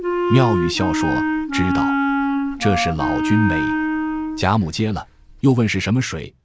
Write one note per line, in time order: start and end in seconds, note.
0.00 0.73 F4
0.74 1.47 D#4
1.47 2.56 C#4
2.57 2.94 A#3
2.96 4.42 D#4